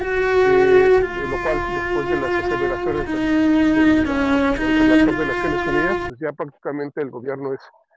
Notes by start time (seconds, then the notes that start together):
0.00 F#4
1.02 F4
3.06 D#4
4.05 C#4
4.56 D#4
5.09 F4